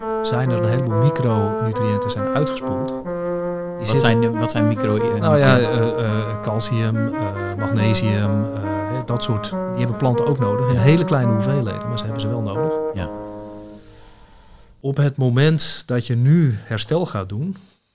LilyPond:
\new Staff \with { instrumentName = "bassoon" } { \time 4/4 \tempo 4 = 139 a4 f4 e4 a4 | b4 c'4 c4 f4~ | f4 ais4 dis'8 d'8 c'8 ais8 | gis8 g8 dis4 gis2 |
cis'8 dis'8 f'8 cis'8 fis4 cis4 | dis'4 gis4 fis4 gis8 ais8 | b4 fis4 g4 gis4 | cis4 dis4 gis,2 | }